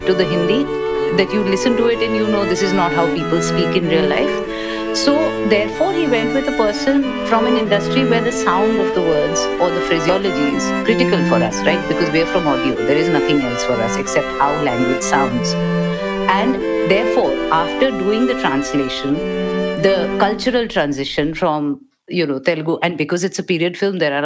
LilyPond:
<<
  \new Staff \with { instrumentName = "violin" } { \time 4/4 \tempo 4 = 94 d''4 a'4 b'4 cis''8 d''16 e''16 | fis''4 e''4 d''4 cis''4~ | cis''4 fis''2 d''4 | e''2 d''4 e''4 |
f''8 e''8 a''4 g''2 | f''2 e''4 f''8 e''8 | d''2 c''4 d''4 | e''2 d''2 | }
  \new Staff \with { instrumentName = "violin" } { \time 4/4 fis'2~ fis'8 gis'8 a'4~ | a'4 gis'4 a'2~ | a'2. b'4 | gis'4 a'4. g'4. |
c''2 b'8 c''8 d''4 | a'4 d''8 b'8 c''2~ | c''4 b'4 a'4 g'4~ | g'2 a'4 g'4 | }
  \new Staff \with { instrumentName = "viola" } { \time 4/4 a4 d'2 e'4 | d'8 cis'8 b4 fis'4 e'4~ | e'4 d'4. cis'8 b8 a8 | b4 c'4 d'2 |
c'4 f'8 e'8 d'4. e'8 | f'4 g'2 f'8 g'8 | a'4 g'4 e'8 f'8 e'8 d'8 | c'2. b4 | }
  \new Staff \with { instrumentName = "cello" } { \time 4/4 d4. cis8 b,4 a,4 | d4 e4 fis8 gis8 a4 | a,4 d4 d'4 gis4 | e4 a4 b4 c'8 b8 |
a8 g8 f4 g8 a8 b8 c'8 | d'8 c'8 b8 g8 c'8 b8 a8 g8 | f4 g4 a4 b4 | c'2 fis4 g4 | }
>>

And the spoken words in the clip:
to the Hindi that you listen to it and you know this is not how people speak in real life. So, therefore, he went with a person from an industry where the sound of the words or the phraseology is critical for us, right? Because we're from audio. There is nothing else for us except how language sounds. And therefore, after doing the translation, the cultural transition from you know telugu and because it's a period film there are